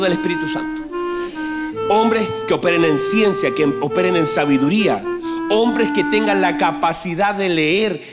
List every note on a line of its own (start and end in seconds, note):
0.00 0.86 D#4
0.88 1.31 F4
1.31 1.72 D#4
1.72 2.59 A4
2.61 3.87 G4
3.87 4.73 A4
4.76 4.97 G4
5.01 5.19 F4
5.19 5.61 E4
5.61 6.90 D4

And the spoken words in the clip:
del Espíritu Santo. Hombres que operen en ciencia, que operen en sabiduría, hombres que tengan la capacidad de leer